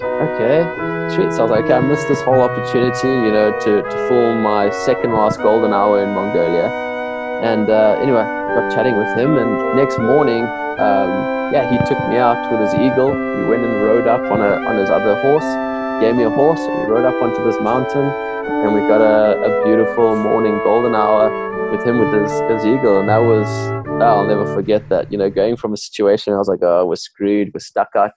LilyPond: <<
  \new Staff \with { instrumentName = "trumpet" } { \time 4/4 \tempo 4 = 78 b'2 cis''4 dis''4~ | dis''4 e''2 fis''4~ | fis''2. g''4 | e''4 fis''4 g''2~ |
g''4 e''4. f''8 g''4 | a''2 g''2 | fis''4 e''8 d''8 cis''2 | d''4 e''2 d''4 | }
  \new Staff \with { instrumentName = "horn" } { \time 4/4 fis'4 gis'4 ais'4 b'4~ | b'2 ais'4 b'4~ | b'1 | g'4 a'4 c''4 d''8 c''16 d''16~ |
d''4 c''2 d''4 | e''4 d''8 c''8 b'4 a'4~ | a'4 b'4 a'2~ | a'2~ a'8 g'8 fis'4 | }
  \new Staff \with { instrumentName = "trombone" } { \time 4/4 dis'4 e'2 fis'4~ | fis'4 gis'4 fis'8 e'8 dis'4~ | dis'2 d'2 | c'4. d'8 e'4 d'4~ |
d'4 g'2.~ | g'4 fis'4 g'4 e'4 | d'4 b4 e'2 | a8 d'4. cis'4 a4 | }
  \new Staff \with { instrumentName = "tuba" } { \time 4/4 b4 e4 dis8 cis8 b,4 | b8 ais8 gis4 cis'4 b4~ | b2. g4 | c'8 ais8 a4 c'4 b4~ |
b4 c'2 b4 | c'4 d'4 e'4 cis'4 | d'4 gis4 a4. g8 | fis8 d8 a4 a,4 d4 | }
>>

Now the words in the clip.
Okay. Sweet. So I was like, okay, I missed this whole opportunity, you know, to to film my second last golden hour in Mongolia. And uh, anyway, got chatting with him and next morning, um, yeah, he took me out with his eagle. We went and rode up on a on his other horse, gave me a horse, and we rode up onto this mountain and we got a, a beautiful morning golden hour with him with his, his eagle, and that was oh, I'll never forget that. You know, going from a situation I was like, oh, we're screwed, we're stuck out